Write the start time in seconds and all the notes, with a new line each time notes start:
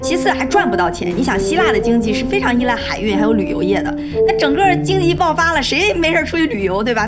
0.00 C4
0.51 F4
1.02 F3
1.31 G3
1.56 A3
1.82 A#3
2.07 C4
2.58 C#4
3.09 D4
4.13 A3
4.62 D3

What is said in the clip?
其次还赚不到钱。你想，希腊的经济是非常依赖海运还有旅游业的，那整个经济爆发了，谁没事出去旅游，对吧？